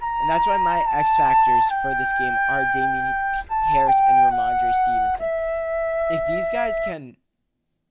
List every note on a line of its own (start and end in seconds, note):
0.00 0.86 A#5
0.86 1.70 A5
1.70 3.43 G5
3.49 3.87 A5
3.87 4.30 G5
4.30 5.17 F#5
5.19 6.92 E5